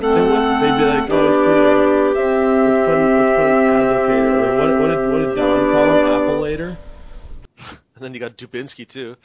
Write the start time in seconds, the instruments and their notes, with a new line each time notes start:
0.00 bassoon A3, clarinet C4 A4, violin F#5
1.07 bassoon B3, clarinet D4 G4, violin D5
2.14 bassoon C4, clarinet C4, violin E5
5.34 bassoon B3, clarinet D4, violin D5